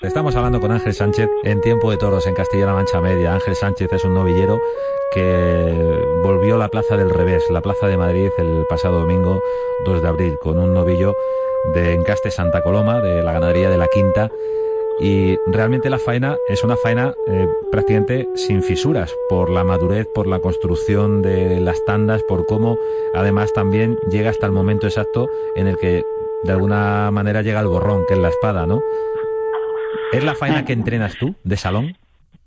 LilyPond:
\new Staff \with { instrumentName = "horn" } { \time 4/4 \tempo 4 = 63 fis'4 gis'8 ais'8 b'2 | ais'4 cis''4 b'4 ais'4 | b'2. c''4~ | c''4 d''4 c''4 a'4~ |
a'4 b'4 a'8 g'8 fis'4 | b'4 a'2.~ | a'1~ | a'4 b'4 a'2 | }